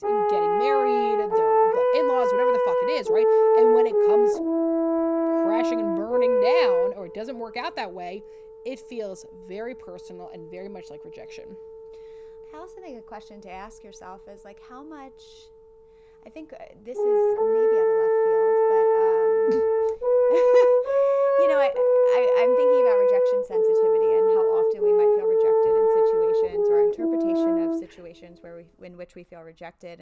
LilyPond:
\new Staff \with { instrumentName = "horn" } { \time 4/4 \tempo 4 = 69 gis'4. a'8 b'4. a'8~ | a'8 gis'8 e'2 b'4 | a'1~ | a'1~ |
a'2.~ a'8 gis'8 | a'2. b'4 | cis''4 b'2 a'4~ | a'8 gis'8 a'4. gis'8 e'4 | }